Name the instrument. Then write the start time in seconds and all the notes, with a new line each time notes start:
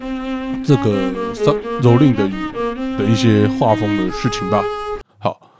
viola
0.00 C4
0.68 C#4
0.91 C4
1.14 A#3
1.37 G#3
1.63 A#3
1.84 C4
2.14 C#4
2.32 D#4
2.54 A#3
2.76 C4
3.68 D#4
4.08 G#4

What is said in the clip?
这个《蹂蹂躏的雨》的一些画风的事情吧。好，